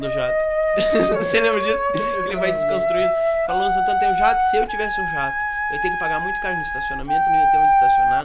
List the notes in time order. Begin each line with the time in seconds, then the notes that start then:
0.00 D#5
1.13 C#5
2.34 E5
3.47 F#5
4.67 G#5
7.07 G5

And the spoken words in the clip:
do jato. Você lembra disso? Esse ele vai desconstruindo. Fala, Luan Santana tem um jato. Se eu tivesse um jato, eu ia ter que pagar muito caro no estacionamento, não ia ter onde estacionar.